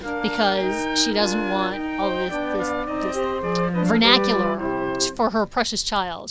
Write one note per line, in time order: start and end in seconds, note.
0.00 0.60 A#3
0.00 0.58 D4
0.00 2.00 A#4
0.00 0.56 F5
0.56 1.15 D#4
0.56 1.13 G5
1.15 1.72 D4
1.15 1.72 F4
1.15 1.73 G#5
1.72 2.29 D#4
1.72 2.30 D#4
1.72 2.58 G5
2.00 2.28 C5
2.28 2.87 B3
2.28 2.86 D4
2.28 3.14 D5
2.58 2.86 F5
2.86 3.42 C4
2.86 3.13 D#4
2.86 3.42 D#5
3.13 3.40 G4
3.13 3.71 C5
3.40 3.99 F3
3.40 3.68 G#4
3.40 3.70 D5
3.72 4.01 D4
3.72 3.87 B4
3.72 3.85 D#5
3.85 4.01 A4
3.85 3.99 F5
4.01 4.57 G3
4.01 4.29 G4
4.01 4.58 B4
4.01 4.57 D5
4.29 4.57 F4
4.57 5.15 C3
4.57 5.14 E4
4.57 5.15 G4
4.57 5.15 C5